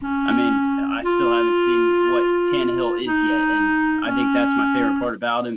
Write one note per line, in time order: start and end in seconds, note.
0.01 1.02 C#4
1.02 3.04 F4
3.04 4.04 D#4
4.04 5.06 C#4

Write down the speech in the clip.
I mean, I still haven't seen what Tannehill is yet, and I think that's my favorite part about him.